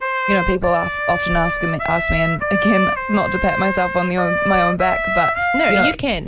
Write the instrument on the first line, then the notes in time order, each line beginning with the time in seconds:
trumpet
0.00 C5
0.62 D5
1.78 E5
2.40 D5
2.95 C5
4.16 D5
4.78 E5
5.35 F5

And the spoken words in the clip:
You know, people often ask me, ask me, and again, not to pat myself on the own, my own back, but No, you, know, you can.